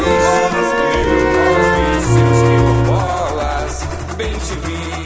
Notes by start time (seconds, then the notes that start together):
0.00 F3 F4 A4 C5
0.50 A#3 A#4 C#5
1.03 D#3 F#4 C5
1.50 F3 F4 A4
1.78 D#4
2.04 A#2 C#4 F4 A#4